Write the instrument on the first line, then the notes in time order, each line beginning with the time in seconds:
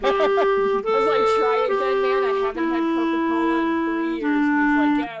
clarinet
0.02 G4
0.83 A4
1.68 G4
2.54 E4
4.20 D4